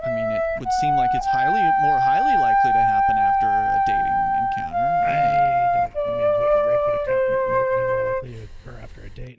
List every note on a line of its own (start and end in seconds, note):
0.00 0.59 E5
0.62 1.19 F#5
1.19 4.70 G5
4.70 5.88 F5
5.94 7.06 D5
7.06 8.24 C5